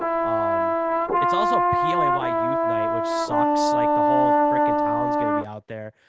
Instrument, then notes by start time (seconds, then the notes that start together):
trombone
0.00 E4
1.11 F4
2.20 E4
3.29 D4